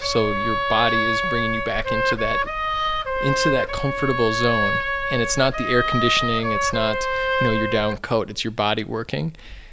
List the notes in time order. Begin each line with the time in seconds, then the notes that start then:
0.00 C#5
1.84 C5
2.17 C#5
2.45 D#5
3.05 C5
3.67 C#5
5.52 D#5
6.42 C#5
6.72 C5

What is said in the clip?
So your body is bringing you back into that into that comfortable zone. And it's not the air conditioning it's not you know your down coat it's your body working